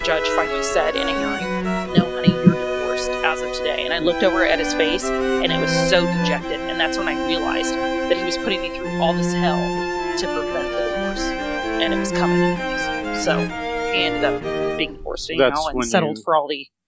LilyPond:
<<
  \new Staff \with { instrumentName = "violin" } { \time 4/4 \tempo 4 = 129 e''2 fis''4. e''8 | dis''1~ | dis''8. g''2 e''8 fis''8 g''16~ | g''8. a''4 g''2~ g''16~ |
g''2. a''4~ | a''2. g''4~ | g''2 a''4 g''4 | f''8 g''16 gis''16 f''2 dis''4 | }
  \new Staff \with { instrumentName = "violin" } { \time 4/4 b'4 cis''2 b'8 ais'8 | b'1~ | b'2~ b'8. g'4 c''16~ | c''4~ c''16 b'8 c''2~ c''16~ |
c''1~ | c''2 d''2 | c''1~ | c''8 gis'8 ais'4. gis'8 g'4 | }
  \new Staff \with { instrumentName = "viola" } { \time 4/4 gis'2 cis'4 fis'4~ | fis'1~ | fis'8. e'4 d'4 c'4~ c'16~ | c'4~ c'16 d'8 e'2~ e'16~ |
e'2. f'4~ | f'1 | e'8 d'8 e'4 f'4 dis'4~ | dis'2 d'4 ais4 | }
  \new Staff \with { instrumentName = "cello" } { \time 4/4 e'8 dis'8 cis'8 b8 ais8 gis8 fis4 | b1~ | b8. e'4 b4 c'4 e16~ | e8. f4 c'2~ c'16~ |
c'2. f4~ | f4 f'8 e'8 d'8 c'8 ais8 g8 | c'8 ais8 a8 g8 f4 c'8 ais8 | gis8 f8 ais4 ais,4 dis4 | }
>>